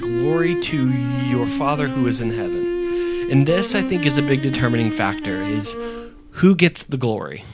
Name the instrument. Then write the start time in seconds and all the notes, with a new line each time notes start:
viola
0.00 F4
0.67 D#4
0.87 C#4
1.73 C4
2.20 F4
3.47 A#3
3.69 C4
3.93 D4
4.35 D#4
5.21 D4
5.64 A#3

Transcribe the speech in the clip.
glory to your Father who is in heaven. And this, I think, is a big determining factor: is who gets the glory.